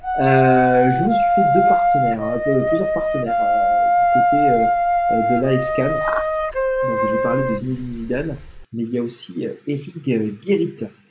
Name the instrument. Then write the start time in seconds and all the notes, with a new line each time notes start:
flute
0.00 F#5
1.07 F5
2.17 D#5
3.24 F5
5.42 D#5
6.54 C5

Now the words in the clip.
je me suis fait deux partenaires, hein, plusieurs partenaires du côté euh, de l'ASCAN. Donc j'ai parlé de Zinedine Zidane, mais il y a aussi euh, Eric Guérit.